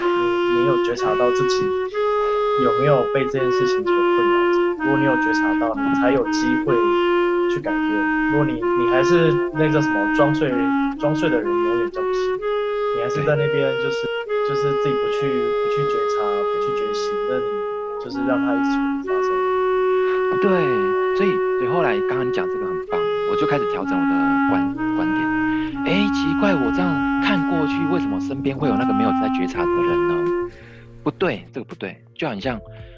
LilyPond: \new Staff \with { instrumentName = "clarinet" } { \time 4/4 \tempo 4 = 63 f'4 fis'4 gis'4. fis'8 | f'4 dis'4 cis'8 dis'8 f'4 | dis'4 f'4 dis'4 cis'8 dis'8 | f'8 fis'8 gis'4 ais'4 gis'4~ |
gis'2. cis'4 | fis'1 | gis'4 cis'4 dis'4 cis'4~ | cis'2 c'4 f'4 | }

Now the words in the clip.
你你有觉察到自己有没有被这件事情所困扰着？如果你有觉察到，你才有机会去改变。如果你你还是那个什么装睡装睡的人，永远叫不醒。你还是在那边就是就是自己不去不去觉察不去觉醒，那你就是让它一直重复发生而已。对，所以所以后来刚刚你讲这个很棒，我就开始调整我的观观点。哎，奇怪，我这样看过去，为什么身边会有那个没有在觉察的人呢？不对，这个不对，就很像，